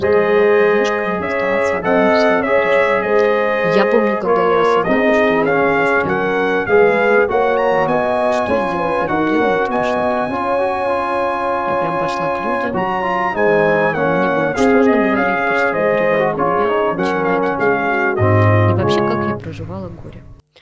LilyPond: <<
  \new Staff \with { instrumentName = "trumpet" } { \time 4/4 \tempo 4 = 99 dis''2 e''4 fis''4 | e''4 dis''2 cis''4 | dis''4 f''4 fis''4 f''4 | fis''8 ais''8 gis''2 fis''4 |
gis''1~ | gis''4 ais''4 gis''4 fis''4 | f''8 dis''8 f''4 dis''4 cis''4 | fis''8 f''16 fis''16 f''4 dis''4 cis''4 | }
  \new Staff \with { instrumentName = "horn" } { \time 4/4 c''2 cis''4 dis''4 | cis''4 c''2 ais'4 | gis'2 ais'4 b'4 | cis''4 dis''4 cis''8 b'8 ais'4 |
dis''4 cis''2.~ | cis''2 c''4 cis''4 | gis'4. cis''8 c''4 gis'4 | ais'4 gis'8 fis'4 f'4. | }
  \new Staff \with { instrumentName = "trombone" } { \time 4/4 gis'2. a'4 | gis'2. f'4 | dis'4 cis'2 gis'4 | fis'2 f'4 fis'4~ |
fis'4 f'8 fis'8 f'2~ | f'4 fis'8 f'8 dis'4 cis'4 | gis'2~ gis'8. fis'16 f'8 dis'8 | cis'2 c'4 gis4 | }
  \new Staff \with { instrumentName = "tuba" } { \time 4/4 gis2 cis'4 c'4 | cis'4 gis2 ais4 | c'4 cis'4 fis4 gis4 | ais4 b4 cis'4 dis'8 cis'8 |
b4 cis'2.~ | cis'4 fis4 gis4 ais4 | c'4 cis'4 gis4 cis'4 | fis4 gis4 gis,4 cis4 | }
>>